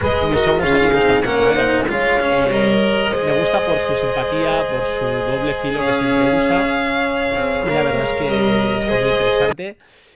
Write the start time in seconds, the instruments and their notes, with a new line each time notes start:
0.00 double bass G#3, cello G#4, horn B4, violin D#5
0.32 cello F#4, horn A#4
0.59 double bass C#4, cello F4, horn G#4, violin F5
0.92 double bass C4, cello D#4
1.23 double bass A#3, cello C#4, horn A#4, violin F#5
1.54 cello D#4, horn C5
1.88 double bass G#3, cello F4, horn C#5, violin F5
2.19 cello C#4
2.49 double bass G3, cello A#4, violin D#5
3.11 double bass G#3, cello G#4, horn C5
5.76 double bass C#4, horn C#5, violin F5
7.34 double bass C4
7.69 double bass A#3, cello A#4
7.97 double bass G#3
8.27 double bass G3, violin D#5
8.88 double bass G#3, cello G#4, horn C5